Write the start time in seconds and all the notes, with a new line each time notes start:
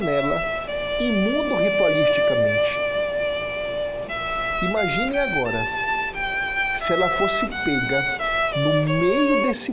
0.00 E5
0.67 D5
4.08 E5
4.76 F5
5.13 G5
5.45 A5
6.13 G5
6.80 E5
7.51 F#5
8.18 E5
8.51 D5
8.87 C#5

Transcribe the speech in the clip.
nela imundo ritualisticamente. Imagine agora se ela fosse pega no meio desse